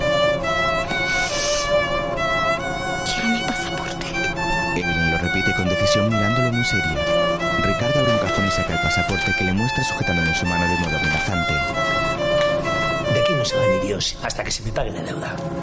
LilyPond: \new Staff \with { instrumentName = "violin" } { \time 4/4 \tempo 4 = 138 d''4 e''4 fis''4 d''4~ | d''4 e''4 fis''2~ | fis''4. g''8 a''4 g''4 | fis''4 d''4 e''4 fis''4 |
d''4 e''4 d''4 e''4 | f''4 g''4 a''4 g''4 | a''4 g''4 f''4 e''4 | d''4 e''4 d''4 c''4 | }